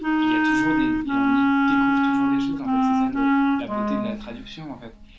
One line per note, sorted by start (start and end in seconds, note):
0.00 1.03 D#4
1.04 2.60 C#4
2.62 3.10 C4
3.10 3.62 C#4
3.64 4.16 G#3